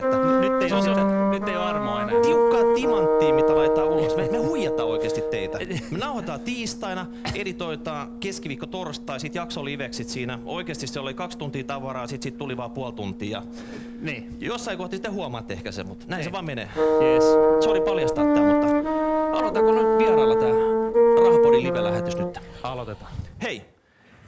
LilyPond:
\new Staff \with { instrumentName = "bassoon" } { \time 4/4 \tempo 4 = 86 c'4 g4 gis4 ais4 | dis1 | ais1~ | ais1~ |
ais1~ | ais1 | dis2 d'4 dis'4 | a2 ais4 f4 | }